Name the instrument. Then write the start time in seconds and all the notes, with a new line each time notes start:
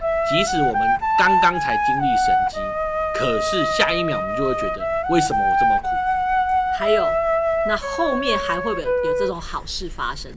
flute
0.00 E5
0.46 F#5
0.73 G5
1.00 A5
1.52 G#5
1.99 F#5
2.52 D#5
4.78 E5
5.03 F#5
5.30 G5
5.81 F#5
6.78 E5
7.81 C#5
8.83 B4